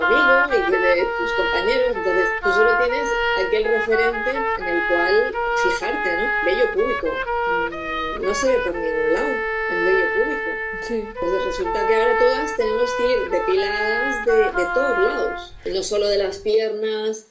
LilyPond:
\new Staff \with { instrumentName = "oboe" } { \time 4/4 \tempo 4 = 124 f'4 g'8 a'8 ais'2 | a'4 f'4 ais'4. gis'8 | fis'8 gis'8 a'8 gis'4. ais'4 | gis'2 cis''8 c''8 ais'4 |
dis''4 cis''8 b'8 a'2~ | a'2. b'4 | a'2 b'4. a'8 | gis'4. fis'8 f'2 | }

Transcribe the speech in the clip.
amigo y que de tus compañeros. Entonces, tú solo tienes aquel referente en el cual fijarte, ¿no? Bello público. Mmm, no se ve por ningún lado el vello público. Sí. Pues resulta que ahora todas tenemos que ir depiladas de, de todos lados, no solo de las piernas,